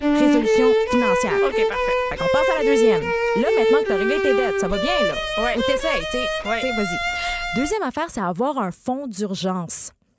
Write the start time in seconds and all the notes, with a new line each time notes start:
0.01 D4
0.43 A4
0.86 B4
1.28 G4
1.51 A4
1.71 B4
2.17 C5
2.59 A4
3.01 A#4
3.45 A4
3.85 G4
4.72 D5
5.12 D#5
5.57 C5
5.80 C#5
6.00 D#5
6.44 F5